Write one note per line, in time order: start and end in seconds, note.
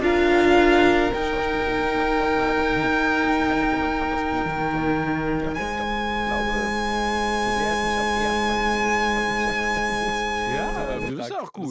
0.00 1.11 D4
0.00 1.09 F4
0.00 5.56 A#4
0.00 1.12 F5
1.09 11.09 D#4
1.09 4.45 D#4
1.09 5.54 G5
4.45 5.56 D#3
5.54 11.10 G#3
5.54 11.10 C5
5.54 11.09 G#5